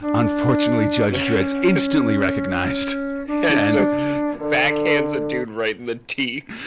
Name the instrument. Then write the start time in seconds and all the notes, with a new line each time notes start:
bassoon
0.00 D4
1.09 C#4
3.27 D4
4.38 D3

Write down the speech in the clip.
Unfortunately, Judge Dredd's instantly recognized, and, And- so backhands a dude right in the teeth.